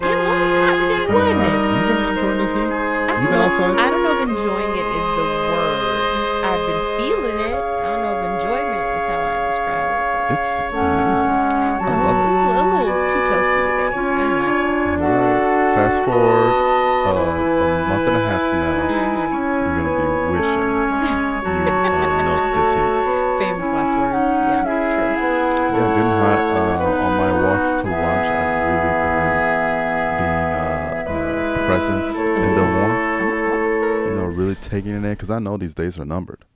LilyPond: <<
  \new Staff \with { instrumentName = "flute" } { \time 4/4 \tempo 4 = 56 c''4 dis''4 c''4 cis''4 | dis''2. f''4~ | f''2 fis''4 a''4 | gis''2 fis''4 a''4 |
gis''1 | a''2 gis''8 fis''8 e''8 fis''8~ | fis''2 e''2~ | e''2 cis''2 | }
  \new Staff \with { instrumentName = "oboe" } { \time 4/4 gis'4 ais'4. gis'4 ais'8 | c''2. cis''4~ | cis''1 | d''4 cis''4 a'4 dis''4 |
b'2 cis''2~ | cis''2. gis'4 | cis''4 b'8 fis'8 gis'2~ | gis'4 b'4 a'2 | }
  \new Staff \with { instrumentName = "clarinet" } { \time 4/4 f'4 dis'2 f'4 | gis'1~ | gis'2 cis'4 fis'4~ | fis'4 f'4 fis'2 |
e'2. cis'4 | fis'2 e'8 dis'8 e'4~ | e'4 dis'4 b2~ | b4 e'2. | }
  \new Staff \with { instrumentName = "bassoon" } { \time 4/4 f4 g4 gis4 cis4 | gis2. cis'4~ | cis'2 a8 gis8 fis4 | b4 cis'8 d'4. b4 |
e4 e'8 dis'8 cis'8 b8 a8 gis8 | fis8 gis8 a8 b8 cis'4. b8 | a4 b4 e2~ | e4 gis4 a2 | }
>>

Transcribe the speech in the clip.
It was hot today, Good and wasn't hot. it? You been enjoying this heat? I You don't been know- outside? I don't know if enjoying it is the word. I've been feeling it. I don't know if enjoyment is how I describe it, but It's amazing. I, I love it. It was a little too toasty today. I didn't like it. All right. Fast forward uh, a month and a half from now, Mm-hmm. you're gonna be wishing you uh, milked this heat. Famous last words. Yeah, true. Yeah, good and hot. Uh, on my walks to lunch, I've really been being uh, uh, present in the warmth. Oh, okay. You know, really taking it in because I know these days are numbered,